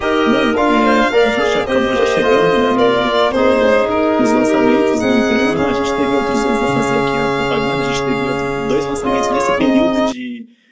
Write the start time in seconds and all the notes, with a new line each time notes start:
0.00 D#4 G4 A#4 D#5
0.55 D4 F4 F5
0.83 C5
1.10 A#3 A#4 D5
1.38 G#4
1.66 C4 G4 C5 D#5
1.95 A#3
2.22 A3 F4
2.75 A#3 A#4 D5
3.30 C4 D#4 G#4 C5
3.61 C#4
3.88 D#4 A#4
4.45 G4
4.98 C4 G#4 F#5
5.54 C#4 F5
6.68 C#3
9.03 C#4 F4 D#5
9.32 C#5
9.57 C4 D#4 D#5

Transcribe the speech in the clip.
Bom, é, a gente acabou já chegando né, no, no, nos lançamentos do IBRAM, a gente teve outros, eu vou fazer aqui a propaganda, a gente teve outro, dois lançamentos nesse período de,